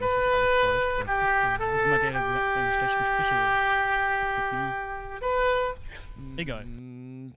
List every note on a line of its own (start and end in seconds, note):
0.00 1.04 B4
1.06 1.58 G4
1.58 2.11 A4
2.13 5.21 G4
5.21 5.73 B4